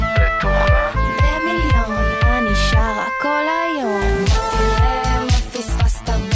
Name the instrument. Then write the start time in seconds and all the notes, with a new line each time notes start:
trumpet
0.00 E5
0.44 D5
0.94 C5
1.88 D5
2.86 C5
3.83 G4
4.34 A4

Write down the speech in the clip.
בטוחה במיליון, אני שרה כל היום. תראה מה פספסת, בוא